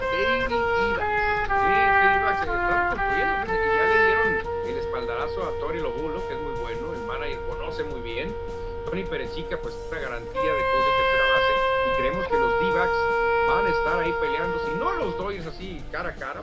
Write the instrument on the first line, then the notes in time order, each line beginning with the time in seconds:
oboe
0.00 C5
0.50 A#4
0.99 G#4
1.48 G4
2.46 F4
2.96 G4
3.47 A4
4.44 A#4
10.34 C5
12.30 A#4